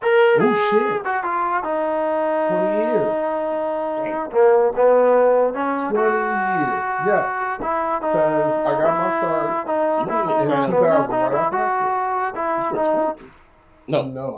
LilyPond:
\new Staff \with { instrumentName = "trombone" } { \time 4/4 \tempo 4 = 146 ais'4 gis'4. fis'8 f'4 | dis'1~ | dis'2~ dis'8 ais4 b8~ | b4. cis'4 fis'4.~ |
fis'2~ fis'8 e'4 dis'8~ | dis'4. e'2 dis'8~ | dis'8 e'8 dis'8 cis'8 b8 cis'8 dis'8 e'8 | fis'2 e'4 dis'4 | }